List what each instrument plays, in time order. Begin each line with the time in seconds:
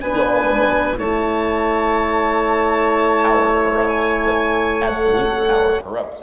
0.00 bassoon B3, horn D4, oboe B4, violin G#5
0.97 bassoon A3, horn E4, oboe C#5, violin A5
3.87 violin G#5
4.86 horn A4, violin F#5